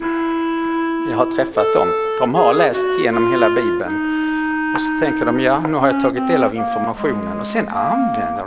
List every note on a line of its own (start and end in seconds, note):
0.00 1.52 E4
1.53 2.30 A4
2.31 2.70 G#4
2.70 3.08 F#4
3.08 3.83 F4
3.83 5.75 D#4
5.77 6.12 C#4
6.12 6.51 C4
6.54 6.92 A#3
6.93 7.70 G#3
7.70 8.43 A#3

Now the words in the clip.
jag har träffat dem, de har läst genom hela Bibeln Och så tänker de, ja nu har jag tagit del av informationen och sen använder